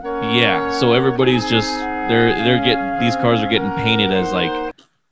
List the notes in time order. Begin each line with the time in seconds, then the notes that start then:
0.00 A#3 C#4 C#5 F#5
1.17 C4 D#4 G#4 G#5
1.79 F#5
2.36 C#4 F5
2.95 C4
3.52 A#3 A#4 F#5
4.13 D#4 C5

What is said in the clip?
Yeah, so everybody's just they're they're get these cars are getting painted as like